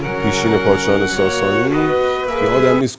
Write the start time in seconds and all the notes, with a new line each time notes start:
0.00 F#3 C#4 A#4 F#5
1.14 A#3 F#4 C#5
1.72 B3 B4 D#5
2.26 A#3 G#4 E5
2.54 G#3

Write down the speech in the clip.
پیشین پادشاهان ساسانی یادم نیست